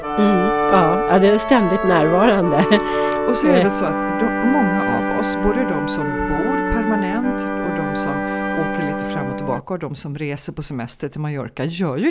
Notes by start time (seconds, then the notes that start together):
0.00 D3 A4 D5 F#5
1.20 A3 C#5 E5
1.81 G4
2.40 D3 F#4 A4 D5
3.60 G3 D4 G4 B4
5.98 F#3 A4
7.21 G3 G4 B4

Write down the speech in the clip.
Mm, ja, ja, det är ständigt närvarande. Och så är det Eh. väl så att de, många av oss, både de som bor permanent och de som åker lite fram och tillbaka och de som reser på semester till Mallorca gör ju